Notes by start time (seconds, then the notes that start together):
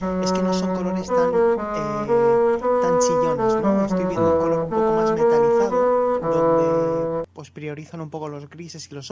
0.00 F#3
1.07 B3
1.32 A#3
1.56 G#3
2.06 A#3
2.60 B3
3.36 A3
3.62 G3
3.88 F#3
4.13 E3
4.70 A3
5.17 A#3
5.68 B3
6.20 E3